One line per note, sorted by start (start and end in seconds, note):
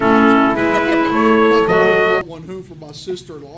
0.00 0.54 A3
0.00 0.55 C#4
0.00 1.11 E4
0.00 0.56 A4
0.54 1.10 G#3
0.54 1.66 E4
0.54 1.11 B4
1.10 1.65 A3
1.10 2.21 A4
1.10 1.67 C#5
1.66 2.21 F#3
1.66 2.21 F#4
1.66 2.21 D#5